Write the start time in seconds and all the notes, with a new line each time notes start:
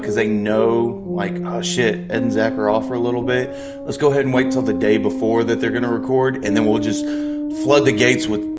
0.00 G#3
0.53 G3
1.04 F3
2.12 C4
3.21 C#4
4.28 C4
6.44 D4
7.50 D#4